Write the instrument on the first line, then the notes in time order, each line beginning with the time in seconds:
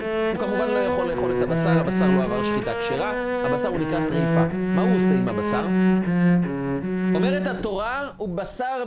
cello
0.00 A3
0.35 B3
1.11 B2
1.47 E3
1.86 F#3
2.24 G#3
2.62 A#3
2.98 B3
3.77 D#3
4.12 E3
4.52 F#3
5.29 G#3
5.64 F#3
6.06 F3
6.46 C#3
6.81 F#3